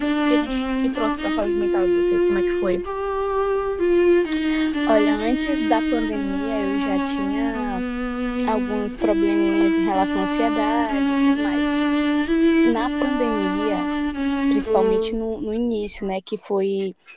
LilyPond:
\new Staff \with { instrumentName = "viola" } { \time 4/4 \tempo 4 = 127 d'4 c'4 d'8 dis'8 f'4~ | f'2 g'2 | f'4 dis'4 d'4 dis'4~ | dis'4 cis'2. |
b2. e'4~ | e'4 d'2 cis'4 | d'2 e'4 d'4~ | d'2 cis'4 a4 | }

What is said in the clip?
que a gente que trouxe para a saúde mental de vocês, como é que foi? Olha, antes da pandemia eu já tinha alguns probleminhas em relação à ansiedade e tudo mais. Na pandemia, principalmente no, no início, né, que foi